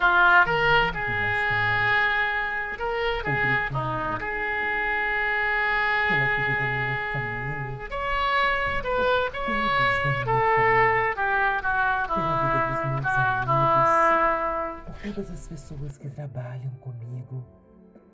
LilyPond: \new Staff \with { instrumentName = "oboe" } { \time 4/4 \tempo 4 = 129 f'4 ais'4 gis'2~ | gis'2 ais'4 gis'4 | dis'4 gis'2.~ | gis'1~ |
gis'4 cis''2 b'4 | cis''2 a'2 | g'4 fis'4 e'2 | fis'4 e'2. | }